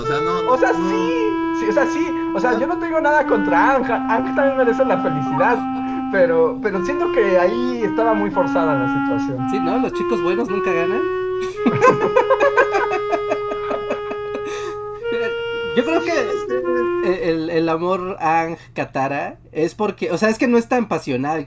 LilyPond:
\new Staff \with { instrumentName = "clarinet" } { \time 4/4 \tempo 4 = 112 a'4 e'2.~ | e'2 d'4 c'4~ | c'1~ | c'8 f'2 dis'4 cis'8~ |
cis'4. c'4 f'4 fis'8~ | fis'4. gis'2~ gis'8~ | gis'1 | ais'2 gis'8. fis'16 f'4 | }